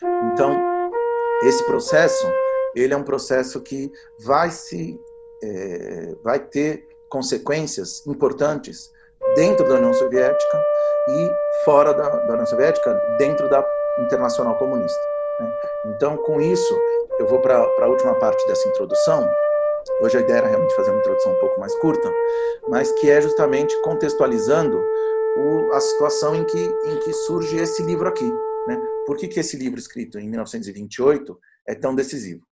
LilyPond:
\new Staff \with { instrumentName = "horn" } { \time 4/4 \tempo 4 = 65 f'4 ais'4 c''4 ais'4~ | ais'1~ | ais'2 c''4 d''4~ | d''1~ |
d''4. ais'4 c''4.~ | c''8 d''4 c''2 ais'8~ | ais'8 a'2.~ a'8~ | a'1 | }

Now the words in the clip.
Então, esse processo ele é um processo que vai se é, vai ter consequências importantes dentro da União Soviética e fora da, da União Soviética, dentro da Internacional Comunista. Né? Então, com isso, eu vou para a última parte dessa introdução, Hoje a ideia era realmente fazer uma introdução um pouco mais curta, mas que é justamente contextualizando o, a situação em que, em que surge esse livro aqui. Né? Por que, que esse livro escrito em 1928 é tão decisivo?